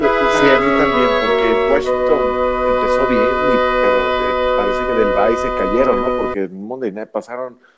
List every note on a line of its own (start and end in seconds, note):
0.00 0.31 E4
0.00 1.20 G#4
0.00 0.61 B4
0.00 1.80 E5
0.32 0.58 D#4
0.58 0.88 C#4
0.58 1.82 C#5
0.91 1.21 B3
1.20 1.82 A#3
1.20 6.34 F#4
1.82 5.73 B3
1.82 6.34 B4
1.82 6.34 D#5
5.73 6.34 B2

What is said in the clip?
sí, a mí también, porque Washington empezó bien, y- pero parece que del Bay se cayeron, ¿no? Porque en Monday Night pasaron